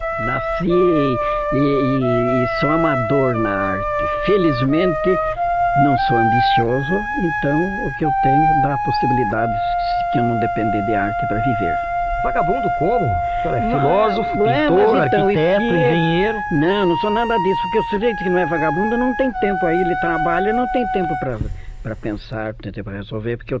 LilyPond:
\new Staff \with { instrumentName = "flute" } { \time 4/4 \tempo 4 = 90 e''4 d''2 e''4~ | e''4 d''2 dis''4 | f''4 g''4 gis''2 | g''4 gis''4 f''2~ |
f''1~ | f''2 fis''4 gis''4~ | gis''4 ais''2 gis''4~ | gis''4 fis''2. | }